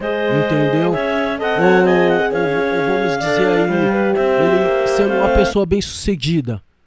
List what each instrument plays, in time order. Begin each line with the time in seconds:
0.00 cello G#3, horn G#4, clarinet C5 D#5
0.92 cello C#4, clarinet C#5 E5
1.37 cello C4, horn A4, clarinet D#5 F#5
1.60 clarinet C#5
1.84 horn G#4, clarinet D#5 G#5
2.09 clarinet F#5
2.31 cello C#4, clarinet C#5 F5
3.20 cello D4, horn A4, clarinet D5
3.68 cello G3, horn G4, clarinet C5
3.92 clarinet B4
4.14 cello C4, clarinet C5 E5
4.61 cello A#3
5.06 cello A3, horn C4, clarinet F5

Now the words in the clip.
Entendeu? Ou, ou, ou vamos dizer aí, ele sendo uma pessoa bem sucedida.